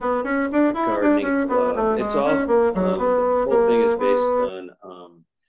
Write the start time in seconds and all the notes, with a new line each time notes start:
0.00 B3
0.24 C#4
0.51 D4
0.74 E4
1.01 D4
1.21 C#4
1.49 B3
1.75 A3
1.98 G#3
2.24 C#4
2.47 A#3
2.74 F#3
2.97 B3
3.49 A#3
3.98 B3